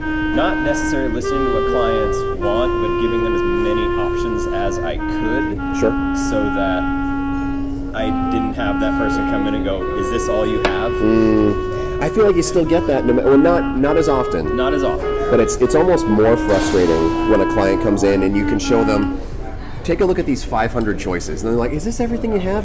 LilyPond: \new Staff \with { instrumentName = "clarinet" } { \time 4/4 \tempo 4 = 100 dis'2 g'2 | f'1~ | f'16 dis'4 cis'2~ cis'8.~ | cis'4~ cis'16 c'4 cis'4.~ cis'16~ |
cis'16 fis'2.~ fis'8.~ | fis'4 e'8 dis'8 cis'4 gis'4 | fis'4 gis'4 fis'8 e'8 dis'4 | e'2 d'16 cis'16 d'8 cis'4 | }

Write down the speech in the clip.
not necessarily listening to what clients want, but giving them as many options as I could. sure. so that I didn't have that person come in and go, "Is this all you have?" Hmm. I feel like you still get that, no, ma- well, not not as often, Not as often. but it's it's almost more frustrating when a client comes in and you can show them, take a look at these 500 choices, and they're like, "Is this everything you have?"